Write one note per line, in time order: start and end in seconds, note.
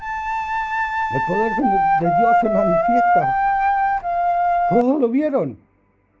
0.00 1.60 A5
1.61 2.01 G5
2.03 2.43 F5
2.43 2.82 E5
2.82 3.20 F5
3.20 4.00 G5
4.02 4.81 F5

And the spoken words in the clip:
El poder de Dios se manifiesta. Todos lo vieron.